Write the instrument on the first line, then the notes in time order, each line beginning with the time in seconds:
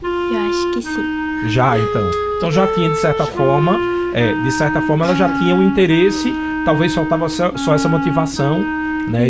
clarinet
0.02 F4
0.82 D#4
1.67 G#4
2.49 A4
3.33 F4
4.17 D#4
5.00 C#4
5.86 D#4
7.50 C#4
8.33 D#4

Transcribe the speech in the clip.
Eu acho que sim. Já, então. Então já tinha, de certa forma, é, de certa forma, ela já tinha o interesse, talvez faltava só, só essa motivação, né?